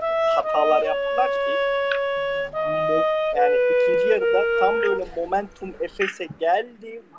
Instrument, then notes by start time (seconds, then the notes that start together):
clarinet
0.00 E5
0.42 D#5
0.83 C#5
2.52 D#5
3.35 B4
4.17 A#4